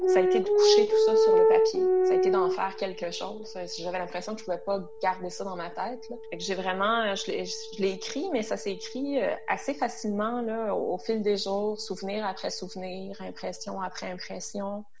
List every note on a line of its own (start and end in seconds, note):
0.00 0.43 F#4
0.44 0.87 G#4
0.89 1.73 A4
1.73 2.59 F#4
2.59 14.55 A4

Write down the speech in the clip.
Ça a été de coucher tout ça sur le papier. Ça a été d'en faire quelque chose. J'avais l'impression que je pouvais pas garder ça dans ma tête. J'ai vraiment, je l'ai écrit, mais ça s'est écrit euh, assez facilement là, au, fil des jours, souvenir après souvenir, impression après impression.